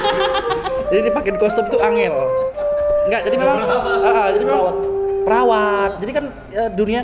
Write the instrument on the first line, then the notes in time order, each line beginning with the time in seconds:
horn
0.00 C5
0.42 A#4
0.67 C5
0.85 D5
1.27 D#5
1.48 F5
1.70 A#4
2.11 C5
2.54 D5
3.18 C5
3.60 B4
3.82 G4
4.24 G#4
4.68 G4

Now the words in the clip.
jadi dipakein kostum itu angel. Enggak, jadi memang Ah, ah, jadi memang perawat. Jadi kan ya, dunia